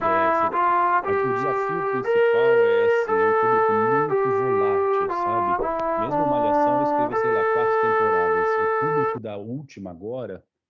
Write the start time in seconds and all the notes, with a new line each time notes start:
0.00 E4
0.52 F4
1.04 G4
2.04 A#4
3.07 A4
4.09 G4
5.08 F4
5.61 E4
6.09 D4
7.12 A4